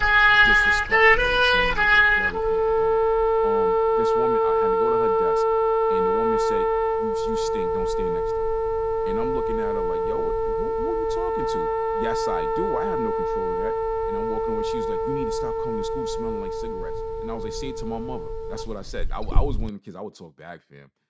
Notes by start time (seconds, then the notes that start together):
0.00 G#4
0.90 A4
1.17 B4
1.76 G#4
2.32 A4